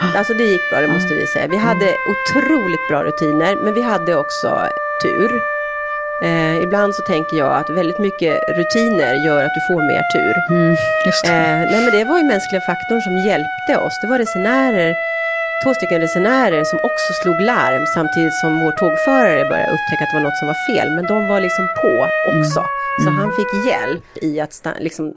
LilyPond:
\new Staff \with { instrumentName = "trumpet" } { \time 4/4 \tempo 4 = 80 d''2 c''2 | d''1~ | d''2. dis''4 | fis''4 f''4 dis''4 f''4 |
fis''2. e''4~ | e''2 dis''4 e''4 | fis''4 dis''4 gis''4 fis''4 | e''4 dis''4 cis''4 b'4 | }